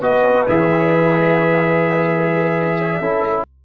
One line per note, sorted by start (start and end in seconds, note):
0.00 0.46 B3
0.00 0.47 F#4
0.00 2.99 B4
0.00 0.47 D#5
0.47 3.00 E3
0.47 3.00 G#4
0.47 3.44 E5
2.99 3.44 C#4
2.99 3.44 E4
2.99 3.44 A4